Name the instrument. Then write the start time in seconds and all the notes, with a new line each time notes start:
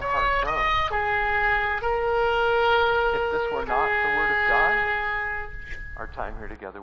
oboe
0.00 C#5
0.45 D#5
0.90 G#4
1.81 A#4
3.67 G#4